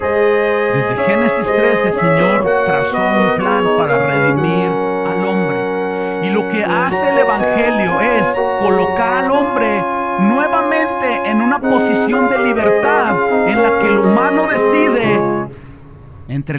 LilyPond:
<<
  \new Staff \with { instrumentName = "trumpet" } { \time 4/4 \tempo 4 = 124 dis''2 e''4 dis''4 | e''4 fis''4 dis''4 cis''4 | f''4 fis''2.~ | fis''4.~ fis''16 gis''8 ais''4 gis''8.~ |
gis''4~ gis''16 ais''2 gis''8.~ | gis''1 | fis''4 f''4 dis''4 f''4~ | f''4 dis''2 cis''4 | }
  \new Staff \with { instrumentName = "horn" } { \time 4/4 c''2 cis''4 c''4 | cis''2 b'8 ais'8 gis'4 | cis''8 b'8 ais'2.~ | ais'4.~ ais'16 b'8 cis''4 dis''8.~ |
dis''16 cis''2.~ cis''8.~ | cis''1 | gis'4. ais'8 c''8 ais'8 gis'4 | ais'2 gis'8 fis'8 f'4 | }
  \new Staff \with { instrumentName = "trombone" } { \time 4/4 gis'1~ | gis'4 fis'2 f'8 dis'8 | cis'1~ | cis'2~ cis'16 fis'4. dis'16~ |
dis'16 f'4 fis'2 f'8.~ | f'1 | dis'4 f'8 g'8 gis'8 fis'8 f'8 dis'8 | cis'2 c'4 gis4 | }
  \new Staff \with { instrumentName = "tuba" } { \time 4/4 gis2 cis'4 gis4 | cis'8 b8 ais4 b2 | ais8 gis8 fis2.~ | fis4.~ fis16 f8 fis8 ais8 b8.~ |
b16 cis'8 b8 ais8 gis8 fis4 cis'8.~ | cis'1 | c'4 cis'4 gis4 cis'8 c'8 | ais8 gis8 fis4 gis4 cis4 | }
>>